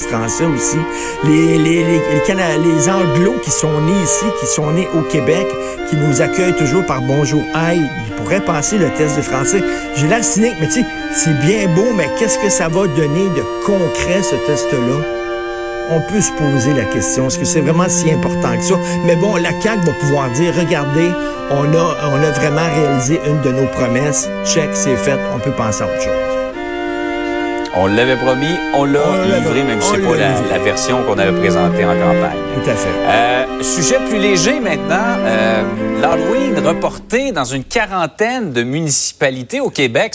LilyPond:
<<
  \new Staff \with { instrumentName = "violin" } { \time 4/4 \tempo 4 = 52 ais'4. c''8 d''4 ais'4 | dis''4 f''4 g''4 f''4~ | f''4 g''4 a''4 ais''4~ | ais''4 g''2 a''4~ |
a''2. g''8 f''8 | dis''4 d''4 dis''4 f''4 | g''4 f''4 dis''4 d''8 c''8 | d''4 dis''4 d''4 c''4 | }
  \new Staff \with { instrumentName = "violin" } { \time 4/4 f'4 g'8 a'8 ais'4 d''4 | c''4 ais'2.~ | ais'2 c''4 d''4~ | d''2 c''2~ |
c''2 d''2 | c''4 b'4 c''4 ais'4~ | ais'4. gis'8 g'4 gis'4 | g'2~ g'8 f'8 e'4 | }
  \new Staff \with { instrumentName = "viola" } { \time 4/4 d'4 dis'4 f'4 gis'4 | g'4 f'4 dis'4 d'8 dis'8 | f'8 d'8 dis'2 f'4~ | f'2 e'4 f'4~ |
f'2. g'4~ | g'2. f'4 | dis'4 d'4 dis'8 g'8 f'8 dis'8 | d'4 c'4 b4 c'8 e'8 | }
  \new Staff \with { instrumentName = "cello" } { \time 4/4 ais1 | c'4 d'4 dis'4 ais8 c'8 | d'8 ais8 dis'8 d'8 c'4 ais4~ | ais2 c'4 f4~ |
f4 f'8 e'8 d'8 c'8 b4 | c'4 g4 c'4 d'4 | dis'4 ais4 c'4 f4 | b4 c'4 g4 a8 g8 | }
>>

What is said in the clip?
français aussi. Les, les, les, les, les Anglos qui sont nés ici, qui sont nés au Québec, qui nous accueillent toujours par bonjour, aïe, ils pourraient passer le test de français. J'ai l'air cynique, mais tu sais, c'est bien beau, mais qu'est-ce que ça va donner de concret, ce test-là? On peut se poser la question, est-ce que c'est vraiment si important que ça? Mais bon, la CAQ va pouvoir dire, regardez, on a, vraiment réalisé une de nos promesses, check, c'est fait, on peut penser à autre chose. On l'avait promis, on l'a livré, même si c'est pas la, version qu'on avait présentée en campagne. Tout à fait. Euh, sujet plus léger maintenant, euh, l'Halloween reporté dans une quarantaine de municipalités au Québec.